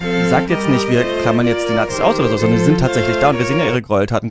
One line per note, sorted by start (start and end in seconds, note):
0.00 0.45 F3
0.00 0.47 C4
0.00 0.47 A4
0.00 0.47 F5
0.47 0.94 G3
0.47 0.95 G4
0.47 0.92 A#4
0.47 1.43 D#5
0.92 1.41 A3
0.92 1.90 F4
0.92 1.39 C5
1.41 1.88 A#3
1.41 2.37 A#4
1.41 1.88 D5
1.88 2.36 D#3
1.88 2.36 G4
1.88 2.82 C5
2.36 2.85 F3
2.36 3.76 F4
2.36 2.82 A4
2.82 3.29 A3
2.82 3.29 C5
2.82 3.31 F5
3.29 3.76 A#3
3.29 3.76 A#4
3.29 3.76 C#5